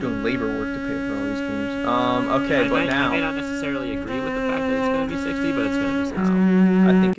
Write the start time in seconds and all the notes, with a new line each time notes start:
0.00 C#4
4.07 C4
5.09 C#4
6.16 F#3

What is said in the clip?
doing labor work to pay for all these games. Um, okay, I but might, now I may not necessarily agree with the fact that it's gonna be sixty, but it's gonna be sixty. no, I think